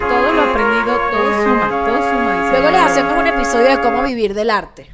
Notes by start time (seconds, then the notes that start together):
0.00 C#4 F4 G#4 C#5
0.29 C4
0.56 A#3 A#4
0.85 C#5
1.12 G#3 G#4 D#5
1.44 C5
1.69 C#4 C#5 F5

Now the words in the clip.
Todo lo aprendido, todo suma, todo suma, dice. Luego les hacemos un episodio de cómo vivir del arte.